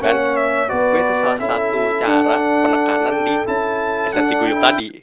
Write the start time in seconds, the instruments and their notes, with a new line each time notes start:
0.00 tuba A#3, trombone C#4, horn C#5, trumpet F#5
0.36 trumpet E5
0.68 tuba B3, trombone F#4, horn B4, trumpet D5
1.38 tuba C#4, trombone E4, horn A4, trumpet E5
2.04 tuba D4, trombone D4, trumpet F#5
3.11 trumpet G5
3.45 tuba C#4, trombone E4, trumpet A5
4.12 tuba D4, trombone D4, trumpet F#5
4.46 trombone E4, trumpet G5